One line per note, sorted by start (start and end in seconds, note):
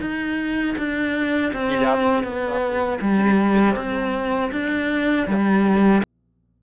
0.00 0.75 D#4
0.77 1.52 D4
1.53 2.23 C4
2.23 2.98 B3
3.01 3.76 G3
3.76 4.51 C4
4.52 5.27 D4
5.27 6.02 G3